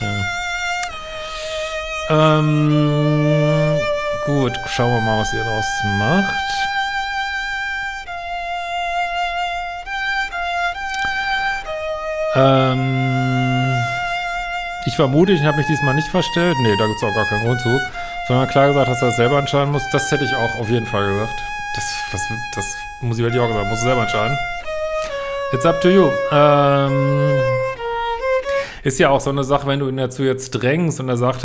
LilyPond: \new Staff \with { instrumentName = "violin" } { \time 4/4 \tempo 4 = 67 f''4 dis''2 d''4~ | d''4 g''2.~ | g''4 f''2 g''8 f''8 | g''4 dis''4 f''2~ |
f''4 gis''4 ais''4 gis''8 fis''8 | f''2 g''4 gis''4~ | gis''2 f''4. dis''8 | cis''2 c''4 ais'8 c''16 cis''16 | }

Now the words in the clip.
Ja. Ähm, gut, schauen wir mal, was ihr daraus macht. Ähm, ich war mutig und habe mich diesmal nicht verstellt. Nee, da gibt es auch gar keinen Grund zu. Sondern klar gesagt, dass er das selber entscheiden muss. Das hätte ich auch auf jeden Fall gesagt. Das, was, das muss ich wirklich auch gesagt, muss du selber entscheiden. It's up to you. Ähm, ist ja auch so eine Sache, wenn du ihn dazu jetzt drängst und er sagt